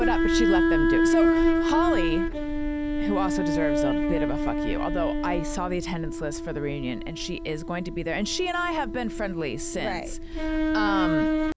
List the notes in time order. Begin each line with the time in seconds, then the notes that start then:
0.00 E4
2.32 D4
5.76 E4
10.37 D#4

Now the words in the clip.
it up, but she let them do it. So Holly, who also deserves a bit of a fuck you, although I saw the attendance list for the reunion and she is going to be there. And she and I have been friendly since. Um,